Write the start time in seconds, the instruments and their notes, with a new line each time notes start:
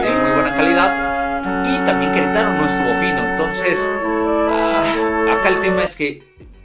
0.00 bassoon C4, clarinet D#4, oboe G#4, flute D#5
0.47 bassoon C#4, clarinet C#4, flute F5
0.95 bassoon C#3
1.42 bassoon F#3, oboe A4, flute F#5
3.55 clarinet F#4, flute C#5
3.76 bassoon G#3
3.99 bassoon A3, clarinet E4
4.25 flute D5
4.46 oboe B4, flute E5
4.71 bassoon G#3
4.93 bassoon A3, oboe A4, flute C#5
5.39 bassoon G#3, clarinet F#4
5.65 bassoon F#3, flute D5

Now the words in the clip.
de muy buena calidad. Y también Querétaro no estuvo fino. Entonces, ah, acá el tema es que